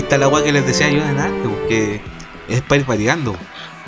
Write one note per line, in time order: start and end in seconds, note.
0.00 0.52 D3
0.00 0.50 A3
0.00 0.49 F#4
0.00 0.48 D5
0.49 1.00 F#3
0.49 1.94 D4
0.49 1.21 A4
0.49 0.98 C5
0.99 1.46 G3
0.99 1.47 A#4
1.21 1.69 G4
1.46 1.94 D3
1.46 1.96 A4
1.70 1.94 F#4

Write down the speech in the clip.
está la wea que les decía yo de nada, porque es para ir variando.